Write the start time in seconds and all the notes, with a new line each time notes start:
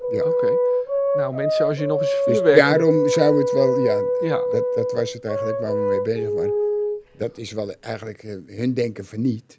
0.00 B4
0.86 C#5
1.32 D#5
1.77 C#5
2.64 B4
5.26 C#5
5.66 B4
6.14 G#4